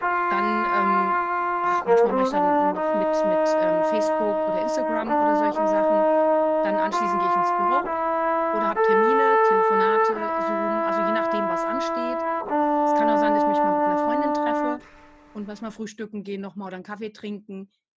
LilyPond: \new Staff \with { instrumentName = "trombone" } { \time 4/4 \tempo 4 = 130 f'1 | ais8 c'8 d'4 dis'2~ | dis'2. d'4 | dis'2. f'4~ |
f'4 e'2 a'4~ | a'2 e'2~ | e'2. d'4~ | d'1 | }